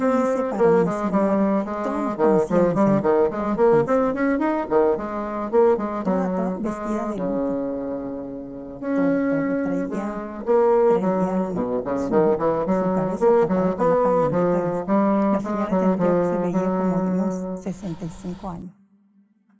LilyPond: \new Staff \with { instrumentName = "bassoon" } { \time 4/4 \tempo 4 = 109 c'4 ais8 gis8 g4 gis4 | dis8 f8 g8 dis8 gis8 ais8 c'8 cis'8 | dis'8 dis8 gis4 ais8 gis8 fis4 | gis4 cis2. |
cis'2 gis4 ais4 | fis4 b,8 cis8 dis8 e8 fis4 | ais8 fis8 b4 f4 g4 | gis8 fis8 f4 fis2 | }